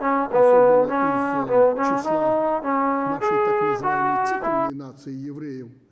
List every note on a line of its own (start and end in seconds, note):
0.00 0.29 C#4
0.32 0.87 B3
0.87 1.46 C#4
1.47 1.76 B3
1.76 2.03 C#4
2.03 2.62 D#4
2.62 3.21 C#4
3.21 3.79 G#4
3.83 4.41 F#4
4.42 4.70 E4